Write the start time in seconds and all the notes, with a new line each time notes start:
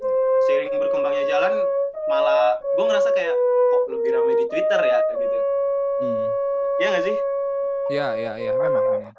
0.00 C5
0.63 C#5
1.94 D#5
2.61 C#5
3.23 B4
3.88 A#4
4.50 D#5
5.14 C#5
8.38 C5